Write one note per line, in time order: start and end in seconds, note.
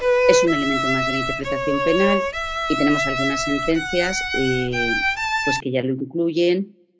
0.00 0.47 B4
0.47 1.40 E5
1.44 2.32 C#5
2.32 3.73 E5
3.74 4.68 F#5
4.72 5.16 G5
5.16 5.60 A5